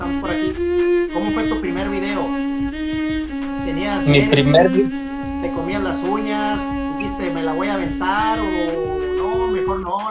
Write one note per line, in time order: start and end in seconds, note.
0.01 0.24 C#4
0.24 0.52 D#4
0.56 1.08 F4
1.08 1.63 D#4
1.63 2.72 C#4
2.72 3.27 D#4
3.29 4.35 C#4
4.35 4.90 C4
4.90 8.17 C#4
8.17 8.71 D#4
8.73 9.82 F#4